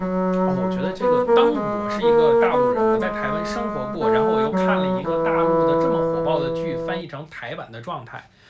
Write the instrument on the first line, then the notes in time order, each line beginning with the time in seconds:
bassoon
0.00 F#3
1.00 B3
1.26 A#3
1.53 G#3
2.00 A#3
2.50 B3
2.74 A3
2.98 G#3
3.99 A3
4.51 F#3
5.03 E3